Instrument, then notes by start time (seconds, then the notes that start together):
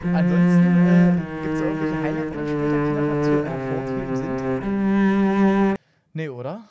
cello
0.03 F3
1.17 D#3
2.34 D3
3.46 C3
4.62 G3